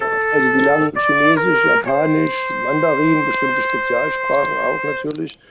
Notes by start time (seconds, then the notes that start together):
0.00 A4
0.95 D5
1.36 A#4
1.85 C5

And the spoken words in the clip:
Ja, also die lernen Chinesisch, Japanisch, Mandarin, bestimmte Spezialsprachen auch natürlich.